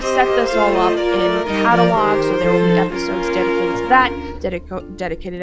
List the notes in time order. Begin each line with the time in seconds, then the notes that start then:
0.00 C4 G4 C5 D#5
0.28 A#3
0.46 A3 F4 F5
0.74 D#5
0.96 A#3 A#4 D5
1.22 A3
1.46 G3 D#4 D#5
1.70 F3 F4 D5
1.91 D#3 G4 C5
2.42 F3 F4 A4
2.67 D#4
2.89 A#3 C#4 F4 A#4